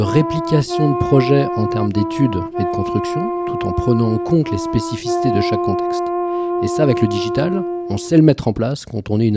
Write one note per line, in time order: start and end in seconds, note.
0.00 0.62 E4
0.64 1.89 F4
1.89 2.49 E4
2.49 4.37 F4
4.39 4.99 E4
4.99 8.12 F4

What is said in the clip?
réplication de projets en termes d'études et de construction, tout en prenant en compte les spécificités de chaque contexte. Et ça, avec le digital, on sait le mettre en place quand on est une